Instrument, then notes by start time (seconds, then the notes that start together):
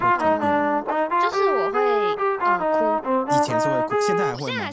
trombone
0.00 F4
0.19 D#4
0.40 D4
0.89 D#4
1.10 F4
1.32 G4
1.73 G#4
2.17 G4
2.40 F4
2.59 D#4
3.04 C4
3.26 D4
3.49 D#4
3.90 G#4